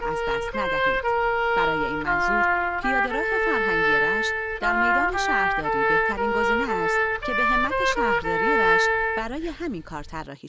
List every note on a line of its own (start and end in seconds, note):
0.00 0.51 A#4
0.53 1.03 C5
1.03 2.05 A#4
2.05 2.82 F4
2.82 3.07 G4
3.09 4.60 A4
4.60 5.11 F4
5.12 5.63 G4
5.63 6.14 A4
6.16 6.67 A#4
6.67 7.18 A4
7.21 7.69 D5
7.69 7.95 C5
7.95 8.21 A#4
8.23 9.26 A4